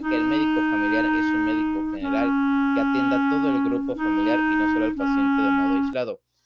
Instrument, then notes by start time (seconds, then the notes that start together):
clarinet
0.00 D#4
2.00 C#4
3.95 D#4
4.94 C#4